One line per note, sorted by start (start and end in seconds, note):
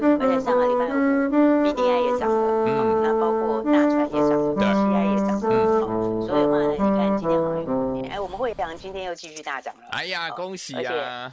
0.00 0.19 D4
0.19 0.41 C4
0.44 0.87 B3
0.87 1.30 C#4
1.30 1.75 D4
1.75 2.19 B3
2.19 3.63 A3
3.63 4.07 D4
4.11 4.54 D3
4.54 5.41 G3
5.41 5.84 A3
5.84 6.28 A2
6.29 6.73 D3
6.77 7.20 G3
7.20 7.64 E3
7.64 8.08 C3